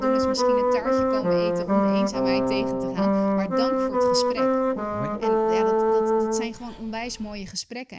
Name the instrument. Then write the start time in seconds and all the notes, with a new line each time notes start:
bassoon
0.00 C4
0.36 B3
0.84 C4
1.22 F3
1.67 G3
2.11 C3
2.96 G3
3.49 C4
3.91 B3
4.36 C4
4.75 G#3
5.20 A3